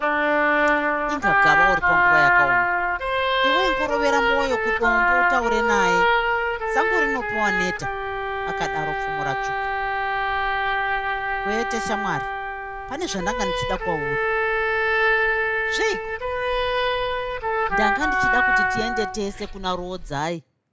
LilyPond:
\new Staff \with { instrumentName = "oboe" } { \time 4/4 \tempo 4 = 100 d'2 g'4 f'4~ | f'4 c''4. ais'4 a'8 | f'4 ais'2 a'4 | gis'4 g'2.~ |
g'1~ | g'2 b'4 a'4~ | a'2. b'4~ | b'4 a'8 g'8 fis'2 | }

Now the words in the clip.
Ingagava uri panguva yakaoma. Iwe ingorovera mwoyo kudombo utaure naye. Sango rinopiwa neta akadaro pfumo ratsvuka. Kwete shamwari pane zvandanga ndichida kwauri. Zveiko? Ndanga ndichida kuti tiende tese kuna roodzai